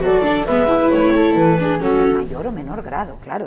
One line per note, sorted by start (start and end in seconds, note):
0.00 0.46 F#3
0.00 0.22 F#4
0.00 0.45 A4
0.00 0.45 D5
0.22 0.44 D4
0.45 0.91 G#3
0.45 0.67 B3
0.45 1.12 B4
0.45 0.90 E5
0.67 1.56 E4
0.90 1.35 A3
0.90 1.34 C#5
1.15 1.59 A4
1.35 1.80 E3
1.35 1.80 B4
1.59 1.79 D4
1.59 1.81 G#4
1.79 2.24 F#3
1.79 2.24 C#4
1.79 2.25 F#4
1.79 2.24 A4